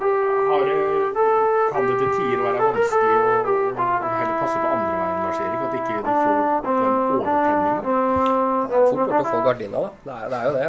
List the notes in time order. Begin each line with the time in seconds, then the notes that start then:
0.00 G4
1.15 A4
1.74 G4
2.58 A4
2.74 A#4
2.90 A4
3.44 G4
3.78 F4
4.01 E4
6.05 D4
6.65 C4
7.24 D4
7.82 C4
8.69 B3
8.94 C4
9.10 D4
9.23 E4